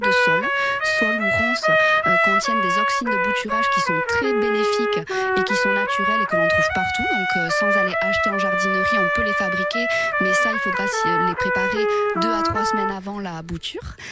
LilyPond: \new Staff \with { instrumentName = "trumpet" } { \time 4/4 \tempo 4 = 148 b'4 cis''4 dis''4 e''4 | dis''4 e''4 cis''4. b'8~ | b'8 cis''4 b'8 ais'8 gis'4.~ | gis'8 fis'4 b'4 cis''4 dis''8~ |
dis''8 fis''2 d''4 e''8~ | e''8 d''2.~ d''8 | e''4 d''4 cis''8 b'8 a'4 | b'4 gis'4 e'4 a'4 | }